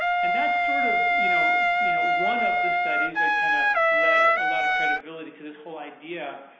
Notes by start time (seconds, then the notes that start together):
0.00 F5
3.14 G#5
3.74 E5
4.36 F#5